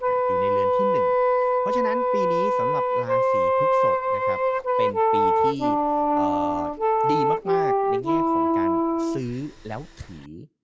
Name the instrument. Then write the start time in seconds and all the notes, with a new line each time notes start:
saxophone
0.00 B4
3.06 C5
4.64 B4
4.91 A4
5.55 D4
6.77 A4
7.41 G4
8.00 E4